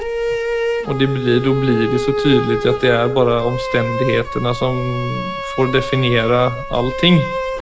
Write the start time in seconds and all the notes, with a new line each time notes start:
0.00 A#4
0.84 G#4
3.39 C5
4.24 C#5
6.75 C5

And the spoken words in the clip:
Og det blir, då blir det så tydelig at det er bare omstendighetene som får definiera allting.